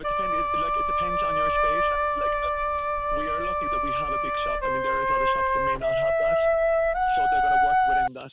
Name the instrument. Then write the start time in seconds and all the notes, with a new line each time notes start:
flute
0.03 D5
4.61 C5
5.80 E5
6.94 F#5